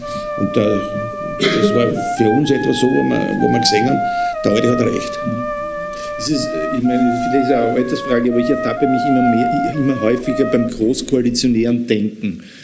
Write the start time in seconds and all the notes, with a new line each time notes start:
0.00 D5
1.42 D#5
1.94 F5
2.16 G5
2.42 G#5
3.39 G5
3.87 F5
4.33 D#5
4.82 D5
6.30 D#5
6.83 F5
7.76 C#5
8.28 D#5
8.76 F5
9.72 C#5
10.22 D#5